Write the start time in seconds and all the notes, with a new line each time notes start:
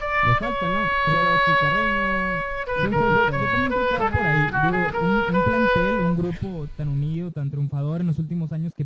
0.00 D5
0.41 C#5
2.67 B4
2.91 A#4
3.32 C#5
3.69 B4
3.99 A4
4.12 G#4
4.52 F#4
4.71 G#4
4.93 A#4
5.32 B4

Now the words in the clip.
le falta, ¿no? Cherokee Carreño. Sí, creo- yo, también creo que va por ahí. Digo, un, un plantel, un grupo tan unido, tan triunfador en los últimos años, que